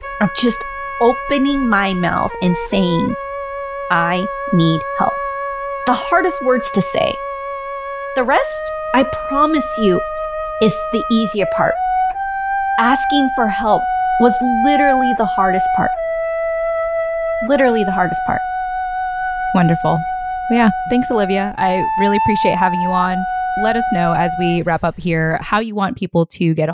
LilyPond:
\new Staff \with { instrumentName = "flute" } { \time 4/4 \tempo 4 = 78 cis''2. ais'8 b'8 | cis''1~ | cis''2~ cis''8. dis''4~ dis''16~ | dis''2~ dis''8. e''8 fis''8 g''16~ |
g''4.~ g''16 fis''4 g''4 fis''16~ | fis''8. e''2 fis''4~ fis''16~ | fis''1 | a''2 fis''2 | }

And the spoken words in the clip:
of just opening my mouth and saying, I need help. the hardest words to say. The rest, I promise you, is the easier part. Asking for help was literally the hardest part. Literally the hardest part. Wonderful. Well, yeah. Thanks, Olivia. I really appreciate having you on. Let us know as we wrap up here how you want people to get a